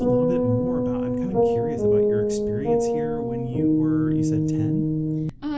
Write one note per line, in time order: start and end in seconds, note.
0.00 1.32 B3
1.33 1.77 A#3
1.77 2.64 G#3
2.64 3.53 A#3
3.54 5.29 D#3